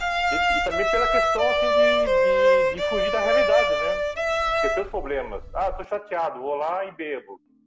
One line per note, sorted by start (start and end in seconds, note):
0.00 0.69 F5
0.70 1.38 E5
1.38 2.05 D5
2.05 2.74 C5
2.77 4.15 D5
4.15 4.84 E5